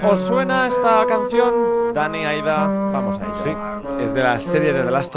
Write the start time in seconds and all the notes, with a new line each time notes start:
0.00 F#3
0.67 B3
1.31 A#3
1.95 G#3
2.54 G3
3.21 G#3
3.81 C#3
4.45 F3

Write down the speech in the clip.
¿Os suena esta canción? Dani, Aida, Vamos a ello. Sí, es de la serie de The Last